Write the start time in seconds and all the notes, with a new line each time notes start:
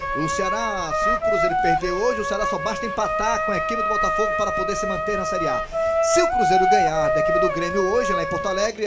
0.00 C#5
0.88 D#5
1.20 E5
1.49 F#5
1.80 C#5
2.97 D#5
5.71 E5
6.29 F#5
6.91 D#5
7.49 C#5